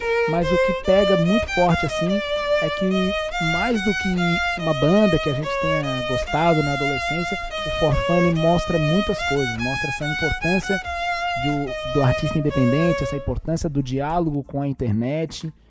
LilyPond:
\new Staff \with { instrumentName = "violin" } { \time 4/4 \tempo 4 = 144 ais'4 c''4 d''4 dis''8 g''8 | f''8 dis''8 d''2 dis''4 | f''4 fis''4 f''4 dis''4~ | dis''4 cis''4 dis''4 f''4~ |
f''2 dis''4 cis''4 | dis''2 f''8 fis''8 gis''4 | fis''4 gis''8 fis''8 f''2 | dis''2 cis''2 | }